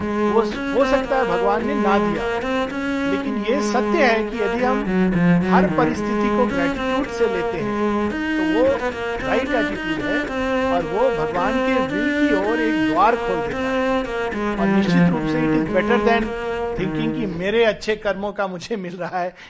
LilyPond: \new Staff \with { instrumentName = "cello" } { \time 4/4 \tempo 4 = 111 gis4 cis'8 c'8 ais4 gis4 | ais8 c'8 cis'4 gis2 | ais8 gis8 fis8 f8 fis8 dis8 gis4 | cis'8 c'8 ais4 gis4 dis'4 |
ais16 b16 ais8 c'8 d'8 dis'8 d'8 c'4 | ais4 c'4 d'4 dis'4 | ais4 c'4 ais8 gis8 g8 f8 | dis4 gis4 ais4 dis4 | }